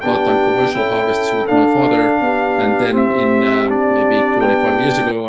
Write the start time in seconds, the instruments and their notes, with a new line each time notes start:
0.00 tuba B3, trombone D4, horn G4, trumpet G5
0.73 tuba C#4, trombone E4, horn A4
1.46 tuba D4, trombone D4, trumpet F5
2.20 tuba B3, horn G4
2.90 trombone C4, tuba C4, trumpet E5
3.68 trombone D4, trumpet D5
4.40 tuba B3, trumpet G5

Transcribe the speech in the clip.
part-time commercial harvests with my father and then in um, maybe 25 years ago,